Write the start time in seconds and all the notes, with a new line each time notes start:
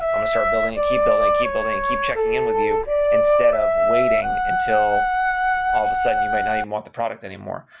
0.00 E5
0.75 D5
1.43 C#5
2.14 A4
2.86 D5
3.52 E5
4.21 F#5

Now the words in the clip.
I'm going to start building and keep building and keep building and keep checking in with you instead of waiting until all of a sudden you might not even want the product anymore.